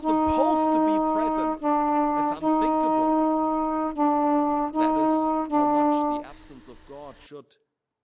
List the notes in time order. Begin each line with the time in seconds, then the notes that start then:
0.00 D#4
1.58 D4
2.37 D#4
3.93 D4
4.70 D#4
5.47 D4